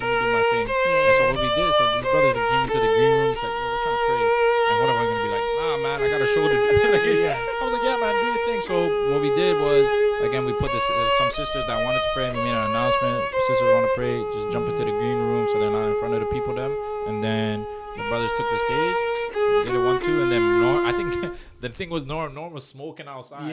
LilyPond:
\new Staff \with { instrumentName = "violin" } { \time 4/4 \tempo 4 = 90 ais'4 c''4 d''4 c''8 ais'8 | a'4 ais'2.~ | ais'4 gis'2 ais'4~ | ais'4 gis'2. |
cis''4 dis''4. cis''4. | c''4 gis'2.~ | gis'2. ais'4~ | ais'4 gis'8 fis'8 f'2 | }